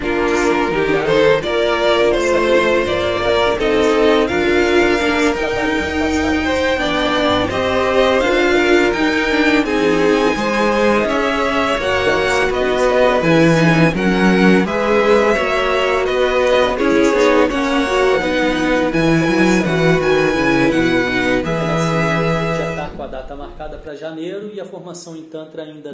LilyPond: <<
  \new Staff \with { instrumentName = "violin" } { \time 4/4 \tempo 4 = 84 ais'4. c''8 d''4 c''4 | d''4 dis''4 f''4. g''8~ | g''2~ g''8 dis''4 f''8~ | f''8 g''4 gis''2 e''8~ |
e''8 fis''4 dis''4 gis''4 fis''8~ | fis''8 e''2 dis''4 cis''8~ | cis''8 fis''2 gis''4 fis''8 | gis''4 fis''4 e''2 | }
  \new Staff \with { instrumentName = "violin" } { \time 4/4 f'4 g'8 a'8 ais'4 c''4~ | c''8 ais'8 a'4 ais'2~ | ais'4 c''8 d''4 c''4. | ais'4. gis'4 c''4 cis''8~ |
cis''4. b'2 ais'8~ | ais'8 b'4 cis''4 b'4 gis'8~ | gis'8 cis''4 b'2~ b'8~ | b'1 | }
  \new Staff \with { instrumentName = "viola" } { \time 4/4 d'4 dis'4 f'2~ | f'4 dis'4 f'4 d'8 dis'8~ | dis'4. d'4 g'4 f'8~ | f'8 dis'8 d'8 dis'4 gis'4.~ |
gis'8 fis'2 e'8 dis'8 cis'8~ | cis'8 gis'4 fis'2 e'8 | dis'8 cis'8 fis'8 dis'4 e'4 fis'8~ | fis'8 e'4 dis'8 gis'2 | }
  \new Staff \with { instrumentName = "cello" } { \time 4/4 ais4 dis4 ais4 a4 | ais4 c'4 d'4 ais8 dis'8~ | dis'4. b4 c'4 d'8~ | d'8 dis'4 c'4 gis4 cis'8~ |
cis'8 ais4 b4 e4 fis8~ | fis8 gis4 ais4 b4 cis'8 | b8 ais4 b4 e8 fis8 e8 | dis8 cis8 b,4 e2 | }
>>